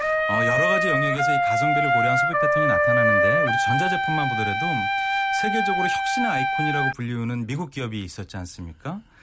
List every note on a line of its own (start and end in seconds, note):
0.00 1.15 D#5
1.17 2.32 F5
2.32 3.46 D5
3.46 6.92 G5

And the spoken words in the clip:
어, 여러 가지 영역에서 이 가성비를 고려한 소비 패턴이 나타나는데 우리 전자제품만 보더라도 세계적으로 혁신의 아이콘이라고 불리우는 미국 기업이 있었지 않습니까?